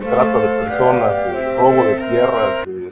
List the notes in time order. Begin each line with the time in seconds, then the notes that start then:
0.00 A3 A4 C5 F5
0.66 B3 G4 D5
1.31 C4 C5 E5
1.66 A4
1.98 A#4 C5 E5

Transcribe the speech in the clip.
trata de personas, de robo de tierras, de